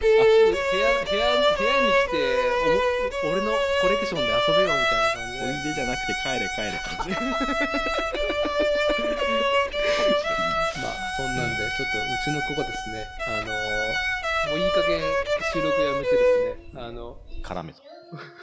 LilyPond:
\new Staff \with { instrumentName = "violin" } { \time 4/4 \tempo 4 = 116 a'4 cis''4 d''4 cis''4 | b'2 cis''2 | d''4 e''4 fis''2~ | fis''4.~ fis''16 e''2 d''16~ |
d''4.~ d''16 cis''4 d''4 e''16~ | e''8. fis''2.~ fis''16~ | fis''4. e''8 fis''4. e''8 | d''4 cis''8 d''16 e''16 cis''4 b'4 | }